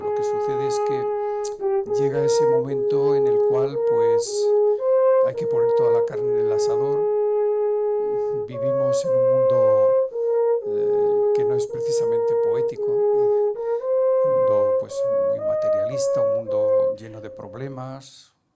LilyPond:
\new Staff \with { instrumentName = "horn" } { \time 4/4 \tempo 4 = 113 gis'2. g'8 gis'8 | ais'4 gis'2 ais'4 | gis'4 c''4 ais'4. gis'8~ | gis'1 |
cis''4 c''2 ais'4 | gis'2 ais'2 | gis'4. ais'8 c''2 | cis''4 dis''4 cis''4 c''4 | }